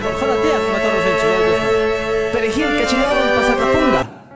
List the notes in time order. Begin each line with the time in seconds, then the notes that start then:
0.00 A3 A4 C#5 E5
2.58 D4 D5 F5
2.84 C4
3.08 B3 G4 G5
3.53 C4 C5 E5
3.79 B4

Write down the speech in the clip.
Orjona tiang y matar los gloria Dios man. Perejil cachillawan pasakapunga.